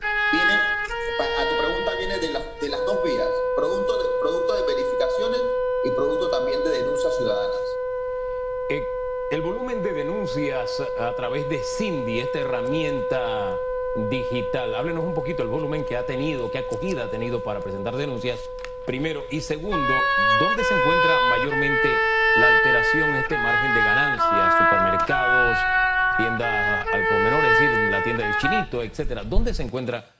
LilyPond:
\new Staff \with { instrumentName = "oboe" } { \time 4/4 \tempo 4 = 67 gis'4 ais'2 b'4~ | b'1~ | b'1~ | b'1~ |
b'1~ | b'2 cis''4 b'4 | a'2 gis'4 e'4 | fis'4. gis'8 a'4. gis'16 fis'16 | }